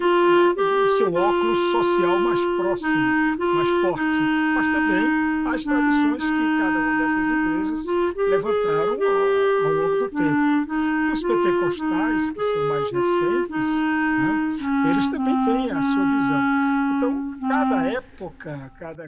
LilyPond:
\new Staff \with { instrumentName = "clarinet" } { \time 4/4 \tempo 4 = 107 f'4 g'4 f'2~ | f'4 dis'4 f'4 dis'4~ | dis'2 d'4 dis'4~ | dis'2 f'8 g'8 gis'4 |
g'2 d'4 dis'4 | f'4 dis'4 gis'4 f'4 | dis'2 cis'4 c'4 | cis'2. c'4 | }